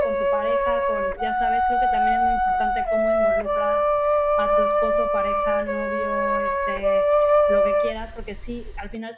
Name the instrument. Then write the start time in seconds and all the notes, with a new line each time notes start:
flute
0.00 C#5
1.16 F#5
2.86 E5
3.43 D5
5.66 C#5
6.81 D5